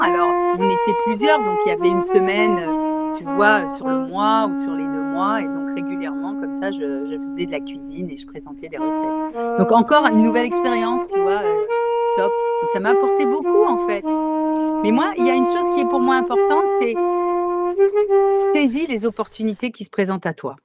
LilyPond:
\new Staff \with { instrumentName = "saxophone" } { \time 4/4 \tempo 4 = 103 f'4 ais'4 gis'4 f'8 fis'8 | f'8 dis'4 cis'4 c'8 cis'4~ | cis'1~ | cis'2. dis'4 |
ais4 dis'4 f'4 g'8 gis'8 | ais'2 g'4 f'4 | dis'2 f'2 | g'4 f'4. g'16 gis'16 g'4 | }